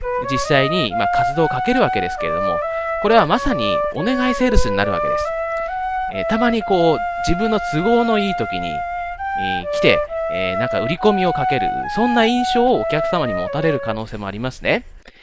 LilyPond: \new Staff \with { instrumentName = "flute" } { \time 4/4 \tempo 4 = 137 b'8 cis''8 dis''4 f''4 fis''4~ | fis''4 d''4 e''4 d''8 cis''8 | d''4 cis''4 b'4 d''4 | e''4 fis''4 e''4 f''4~ |
f''1~ | f''4 g''4 d''4 e''4~ | e''4 fis''2 gis''4 | fis''4 e''4 dis''8. cis''4~ cis''16 | }